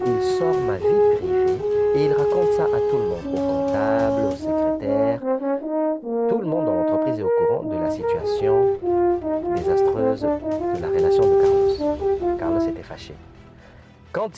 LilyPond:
\new Staff \with { instrumentName = "horn" } { \time 4/4 \tempo 4 = 150 fis'2 gis'4 fis'4 | gis'1 | cis'2. dis'4 | cis'4 c'8 cis'8 dis'4 ais4 |
dis'2 ais'4 dis'4 | ais'8 gis'8 g'4 f'4 dis'8 f'8 | g'4 c'8 d'8 dis'8 f'8 g'4~ | g'4. d'8 g'8 f'8 e'4 | }